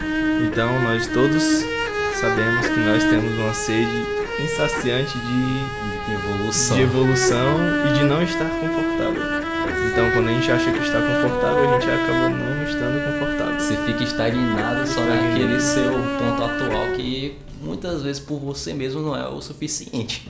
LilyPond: \new Staff \with { instrumentName = "cello" } { \time 4/4 \tempo 4 = 113 dis'4 f'4 dis'4 ais'8 gis'8 | g'8 f'8 dis'4 gis'2 | ais'4 gis'2.~ | gis'4~ gis'16 fis'8 e'8 d'4 e'8.~ |
e'4~ e'16 d'8 e'8 fis'4 e'8.~ | e'16 d'4 b4 e'4 d'8.~ | d'2. e'8 d'8 | e'4 d'4 cis'4 d'8 fis'8 | }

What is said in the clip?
Então, nós todos sabemos que nós temos uma sede insaciante de, De evolução. de evolução e de não estar confortável. Exato. Então, quando a gente acha que está confortável, a gente acaba não estando confortável. Você fica estagnado só Estagnado. naquele seu ponto atual que muitas vezes por você mesmo não é o suficiente.